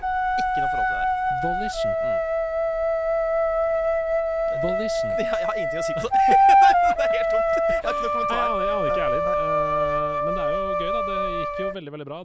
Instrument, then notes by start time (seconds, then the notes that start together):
flute
0.00 F#5
1.72 E5
6.10 G5
6.72 F5
6.95 E5
7.83 D5